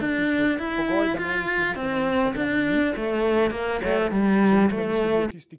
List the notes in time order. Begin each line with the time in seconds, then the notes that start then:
0.00 D4
0.58 E4
1.17 F4
1.75 C4
2.35 D4
2.96 A3
3.51 A#3
3.83 A3
4.11 G3
4.70 A3